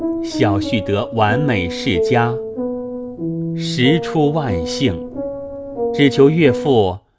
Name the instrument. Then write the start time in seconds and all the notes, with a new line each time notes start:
tuba
0.00 E4
0.30 D#4
0.62 C#4
1.28 B3
1.92 A3
2.56 B3
3.17 E3
3.83 A#3
4.47 B3
5.14 C#4
5.75 A#3
6.43 B3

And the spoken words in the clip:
小婿得完美世家，实出万幸。只求岳父